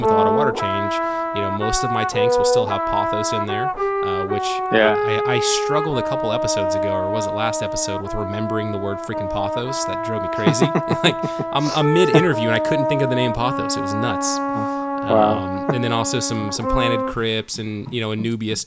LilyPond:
\new Staff \with { instrumentName = "trombone" } { \time 4/4 \tempo 4 = 112 a4 e'2 fis'4 | b4 e'4. fis'8 g'4 | fis'4 gis'2 dis'4~ | dis'2. e'4~ |
e'4 dis'4 e'2~ | e'2 a'4 dis'4~ | dis'4 cis'2.~ | cis'2. c'4 | }